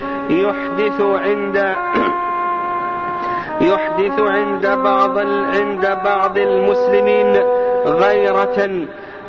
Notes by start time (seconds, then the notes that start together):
0.00 C#4
1.73 F4
3.47 D#4
4.06 C#4
4.62 C4
5.18 C#4
5.76 F#4
6.36 B3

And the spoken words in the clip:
يحدث عند يحدث عند بعض عند بعض المسلمين غيرة